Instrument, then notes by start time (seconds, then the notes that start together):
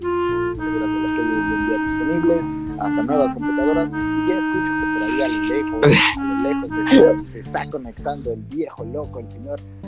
clarinet
0.00 F4
0.56 D#4
2.79 D4
3.05 C4
3.38 D4
3.89 D#4
6.12 C#4
6.66 D#4